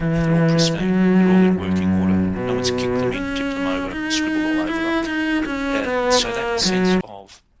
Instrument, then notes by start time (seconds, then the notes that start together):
cello
0.00 E3
0.79 F#3
1.56 F#2
2.35 B2
3.12 C#4
3.91 D#4
4.67 E4
5.05 D#4
5.45 C#4
5.84 B3
6.22 A#3
6.64 F#3